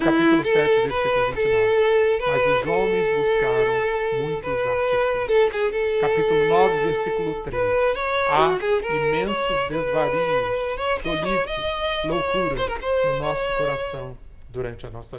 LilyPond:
\new Staff \with { instrumentName = "violin" } { \time 4/4 \tempo 4 = 136 e'4 a'4 b'4 a'4~ | a'4 b'4 a'2~ | a'2 b'2 | a'8 gis'8 a'2.~ |
a'4 b'4 cis''4 fis'8 gis'8 | ais'4 cis''4 b'2~ | b'8 cis''8 dis''8 cis''8 dis''4. cis''8~ | cis''8 c''16 ais'16 c''4 cis''2 | }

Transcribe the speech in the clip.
capítulo 7, versículo 29. Mas os homens buscaram muitos artifícios. Capítulo 9, versículo 3. Há imensos desvarios, tolices, loucuras no nosso coração durante a nossa